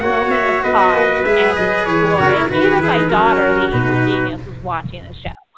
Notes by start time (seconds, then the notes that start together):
0.00 A#3 F#4 C#5 F#5
0.31 E5
0.62 B3 B4 D#5
0.94 A#3
1.23 G#3 G#4 E5
1.55 F#3 D#5
1.85 E3 C#5
2.18 C#3 F#4 A#4
2.32 E4
2.48 D#3 F#4 B4
2.79 E3 E4 G#4
2.93 D#4
3.08 F#3 C#4 F#4 A#4
3.71 B2 D#4 B4